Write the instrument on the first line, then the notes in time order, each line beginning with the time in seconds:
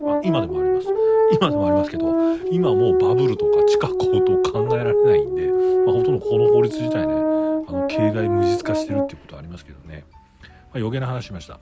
horn
0.00 D4
0.23 E4
0.48 F#4
0.84 G4
0.95 A4
1.43 D4
1.91 E4
2.40 F#4
3.35 G#4
3.84 F#4
4.53 G#4
4.66 A4
4.80 G#4
5.24 F#4
6.21 G#4
6.68 D#4
7.69 C#4
7.90 D#4
8.14 F4
8.63 D#4
8.87 C#4